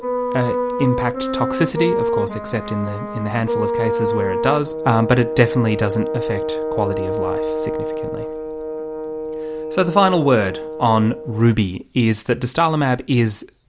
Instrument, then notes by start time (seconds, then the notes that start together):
bassoon
0.00 B3
1.12 C4
1.74 A#3
2.28 G#3
3.45 A#3
4.61 D#3